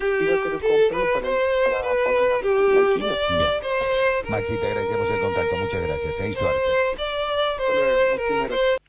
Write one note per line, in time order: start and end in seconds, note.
0.00 0.60 G4
0.62 0.91 A4
0.91 1.22 B4
1.23 1.82 C5
1.82 2.42 B4
2.42 3.00 G4
3.00 3.61 D5
3.62 4.23 C5
4.24 6.34 A#4
6.34 6.95 C5
6.98 7.58 D5
7.58 8.17 C5
8.17 8.47 A#4
8.50 8.78 C5